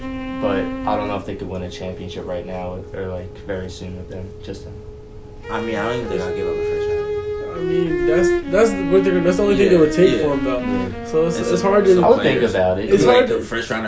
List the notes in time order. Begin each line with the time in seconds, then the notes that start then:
0.00 C4
1.20 G#4
5.44 A#4
6.05 G#4
7.55 F#4
7.87 F4
8.43 C#4
9.66 D#4
10.30 C#4
10.58 B3
10.91 A#3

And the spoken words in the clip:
but I don't know if they could win a championship right now or like very soon with them. Just him. I mean, I don't even think I'll give up a first rounder. I mean, that's that's what they're. That's the only thing they would take yeah. for him though. Yeah. So it's, It's it's, a- hard to. I would think about it. It's like hard the to- first rounder.